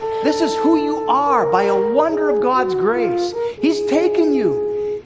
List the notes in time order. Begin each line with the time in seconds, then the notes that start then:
0.00 A4
1.26 A#4
2.08 G#4
2.53 F#4
2.90 F4
3.32 A#4
3.58 G#4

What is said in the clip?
This is who you are by a wonder of God's grace. He's taken you